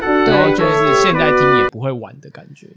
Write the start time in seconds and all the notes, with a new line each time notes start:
0.00 D4 F#4 A4 F#5
0.30 B4
0.42 G4
0.57 A3 A4 C#5 E5
0.85 G4
1.10 B3 B4 D5
1.16 F#4